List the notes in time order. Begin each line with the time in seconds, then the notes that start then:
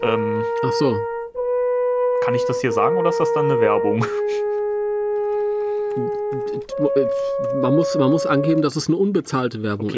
0.00 A#4
1.34 B4
2.67 A#4
3.98 G#4
6.68 C#5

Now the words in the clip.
Ähm, Ach so. Kann ich das hier sagen oder ist das dann eine Werbung? Man muss, man muss angeben, dass es eine unbezahlte Werbung Okay.